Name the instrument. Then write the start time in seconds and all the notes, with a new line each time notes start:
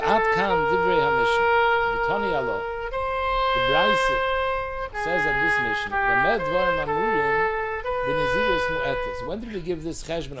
oboe
0.00 A4
0.48 A#4
2.91 C5
4.93 G#4
5.90 G4
6.38 C5
6.86 A4
7.84 B4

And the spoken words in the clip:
at kan divrei hamishna. V'tani Allah, the Braise says on this mission, B'med dvarim amurim b'neziris mu'etes. When did we give this cheshbon